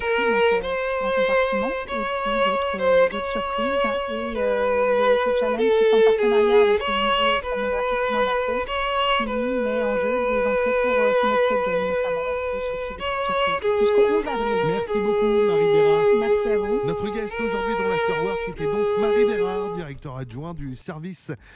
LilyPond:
\new Staff \with { instrumentName = "violin" } { \time 4/4 \tempo 4 = 97 ais'4 c''2 cis''4~ | cis''8 c''8 cis''2 b'4~ | b'4 a'4 gis'4 cis''4 | b'2 cis''4 b'4~ |
b'1~ | b'4 cis''4 gis'4 ais'4 | gis'1 | ais'2 gis'2 | }